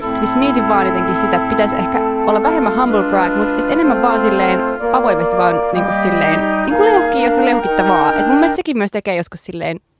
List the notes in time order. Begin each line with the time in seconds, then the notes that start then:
0.00 A2 C4 E4 A4
1.92 A3
2.41 F4
2.84 G#3 D4 B4
3.81 A3 C4 C5
4.78 A#3 D5
5.73 G3 G4 D#5
6.22 D#4
6.69 A#3 G#4 F5
7.14 D4 A#4
7.61 D#3 D#4 G5
8.10 D4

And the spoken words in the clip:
niin mietin vaan jotenkin sitä, että pitäisi ehkä olla vähemmän humble brag, mutta sitten enemmän vaan silleen avoimesti vaan niin kuin silleen, niin kuin leuhkii, jos on leuhkittavaa. Et mun mielestä sekin myös tekee joskus silleen